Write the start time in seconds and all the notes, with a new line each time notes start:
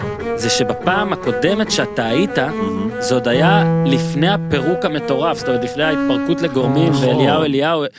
0.00 G#3
0.21 A#3
0.40 B3
0.84 F#3
1.27 B3
1.46 A3
1.68 G#3
2.08 C#4
2.28 B3
2.49 A3
2.90 B3
3.32 E3
4.56 B3
4.97 A#3
5.39 B3
5.79 C#4
6.60 C#3